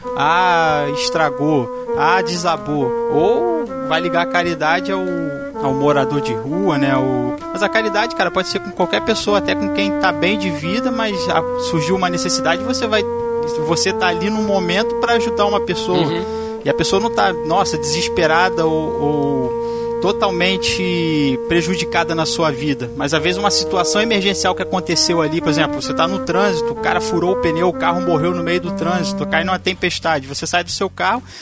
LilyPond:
\new Staff \with { instrumentName = "bassoon" } { \time 4/4 \tempo 4 = 65 b2 ais8 gis8 ais4 | c'4 cis'4 a4 d'4 | e'4 f'8 e'8 d'4. c'8 | b4 c'4 ais4 a4 |
ais4 a4 ais2~ | ais1~ | ais4 dis2 dis'8 d'8 | c'8 ais8 a8 b8 c'4 g4 | }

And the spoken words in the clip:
Ah, estragou. Ah, desabou. Ou vai ligar a caridade ao, ao morador de rua, né? O... Mas a caridade, cara, pode ser com qualquer pessoa, até com quem tá bem de vida, mas surgiu uma necessidade, você vai você tá ali no momento para ajudar uma pessoa. Uhum. E a pessoa não tá, nossa, desesperada ou, ou, totalmente prejudicada na sua vida. Mas às vezes uma situação emergencial que aconteceu ali, por exemplo, você tá no trânsito, o cara furou o pneu, o carro morreu no meio do trânsito, cai numa tempestade, você sai do seu carro,